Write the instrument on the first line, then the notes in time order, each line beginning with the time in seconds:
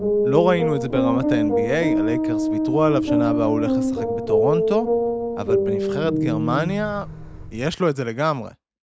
tuba
0.00 G#3
0.58 A#3
0.92 C4
1.21 D4
1.49 A#3
1.81 D#4
3.07 D4
3.65 C4
3.96 A#3
4.27 A3
4.85 A#3
5.46 G3
6.04 D#3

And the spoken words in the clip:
לא ראינו את זה ברמת ה-NBA, הלייקרס ויתרו עליו, שנה הבאה הוא הולך לשחק בטורונטו, אבל בנבחרת גרמניה, יש לו את זה לגמרי.